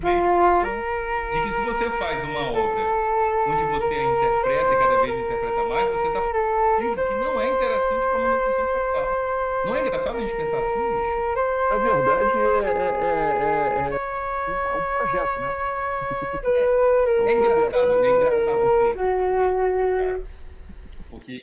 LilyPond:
\new Staff \with { instrumentName = "flute" } { \time 4/4 \tempo 4 = 95 f'4 ais'2. | a'2 ais'4 c''4 | ais'2 a'8. ais'16 c''4~ | c''1 |
ais'2 c''2 | gis'2 cis''2~ | cis''2 b'4 ais'4 | b'4 ais'4 fis'2 | }